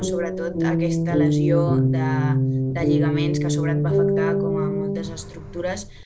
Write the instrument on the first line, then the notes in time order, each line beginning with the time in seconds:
tuba
0.00 F#3
0.54 E3
1.11 D3
1.67 C3
2.79 D3
3.88 G3